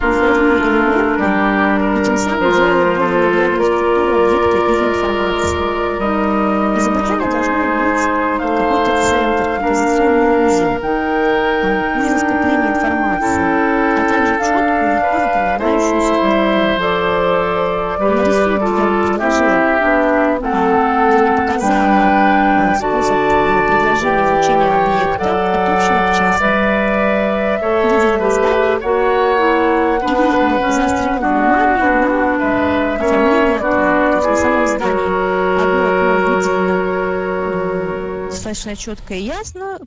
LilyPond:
<<
  \new Staff \with { instrumentName = "flute" } { \time 4/4 \tempo 4 = 50 ais'2 c''4 d''4~ | d''4 dis''4 c''4 f''4~ | f''4 g''2. | f''4 e''4 d''2 |
e''4 fis''4 g''4 a''4 | g''4 fis''4 e''2 | fis''2. e''4 | d''4 cis''2. | }
  \new Staff \with { instrumentName = "oboe" } { \time 4/4 f'4 g'8 ais'4 a'8 ais'4~ | ais'2 gis'4 c''4 | ais'2. a'4~ | a'8 b'8 c''2 b'8 a'8 |
g'4 a'4 b'4 d''4~ | d''8 cis''8 d''2 cis''8 b'8 | cis''4 b'4 fis'4 b'8 cis''8 | fis'8 gis'8 ais'2. | }
  \new Staff \with { instrumentName = "clarinet" } { \time 4/4 d'2 f'2~ | f'4 dis'2. | d'4 dis'2 e'4 | d'4 e'4 a'4 g'8 f'8 |
e'8 d'8 c'4 d'4 fis'4 | g'4 a'4 b'4 a'8 g'8 | fis'8 e'8 d'8 cis'8 b8 d'4 cis'8 | d'8 e'8 fis'2. | }
  \new Staff \with { instrumentName = "bassoon" } { \time 4/4 ais8 a8 g4 f4 ais4 | gis4 g4 gis4 a4 | ais4 dis4 d'4 cis'4 | d'4 a8 g8 f4 g4 |
c'8 b8 a4 g4 d4 | e4 fis4 g4 a4 | ais4 b8 cis'8 d'8 b8 gis8 ais8 | b4 fis2. | }
>>